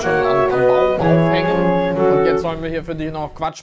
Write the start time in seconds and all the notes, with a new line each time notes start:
0.00 A#3 F#4 C#5 F#5
0.23 E5
0.50 B3 B4 D#5
0.98 E3 E4 G#4 C#5
1.45 F3 C#4
1.94 F#3 F#4 A4